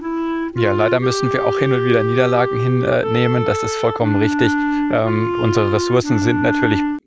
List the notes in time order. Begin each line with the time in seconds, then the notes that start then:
0.00 E4
0.53 F4
0.99 G4
3.00 A4
4.00 D4
5.03 F4
6.01 D4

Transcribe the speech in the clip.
Ja, leider müssen wir auch hin und wieder Niederlagen hinnehmen. Das ist vollkommen richtig. Ähm, unsere Ressourcen sind natürlich